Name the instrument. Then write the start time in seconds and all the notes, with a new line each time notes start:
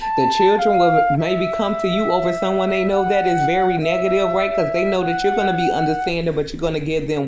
flute
0.00 A5
0.58 F5
1.17 E5
2.90 F#5
3.80 E5
4.97 F#5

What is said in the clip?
The children will maybe come to you over someone they know that is very negative, right? Because they know that you're going to be understanding, but you're going to give them